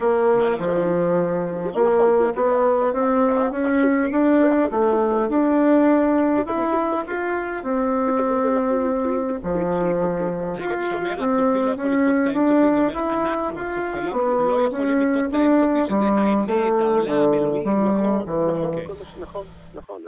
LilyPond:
\new Staff \with { instrumentName = "bassoon" } { \time 4/4 \tempo 4 = 102 ais4 f2 ais4 | b4 c'4 cis'4 d'4 | a4 d'2 e'4 | f'4 c'2. |
f2 f'4 c'4 | cis'4 d'4 e'4 f'4 | b4 cis'4 d'4 g4 | a4 d4 g4 e4 | }